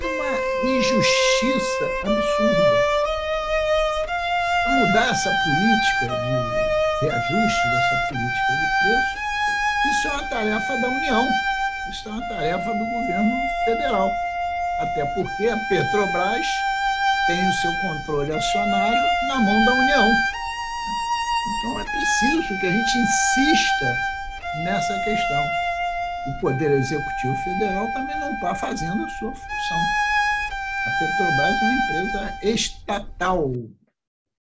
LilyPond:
\new Staff \with { instrumentName = "violin" } { \time 4/4 \tempo 4 = 59 c''2 d''4 dis''4 | f''4 g''4 dis''4 f''4 | g''4 gis''4 g''2 | f''2. g''4~ |
g''2 f''4 g''4 | ais''4. gis''8 g''2 | f''2 g''2~ | g''4 gis''4 g''2 | }